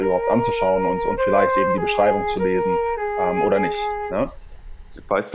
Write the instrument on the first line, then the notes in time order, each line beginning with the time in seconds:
flute
0.00 A#4
1.17 C5
1.77 G#4
2.38 A#4
2.96 G#4